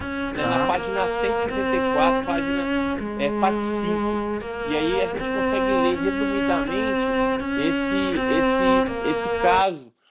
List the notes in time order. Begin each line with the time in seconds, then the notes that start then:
0.00 C#4
0.36 C4
0.75 A#3
1.49 C4
2.23 C#4
2.99 G#3
4.41 A#3
5.20 C4
5.94 C#4
6.67 C4
7.39 C#4
8.16 C4
8.87 A#3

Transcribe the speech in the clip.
né, Tá. na página 164, página é, parte 5. E aí a gente consegue ler resumidamente esse esse esse caso.